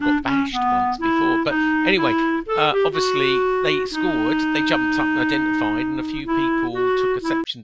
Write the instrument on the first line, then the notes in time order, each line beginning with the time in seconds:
clarinet
0.00 D4
0.23 C#4
0.52 B3
0.98 E4
1.47 D#4
1.94 E4
2.45 A4
2.71 G4
2.91 F#4
3.91 D#4
6.24 E4
6.71 F#4
7.20 E4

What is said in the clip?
got bashed once before. But anyway, uh, obviously they scored, they jumped up and identified, and a few people took exception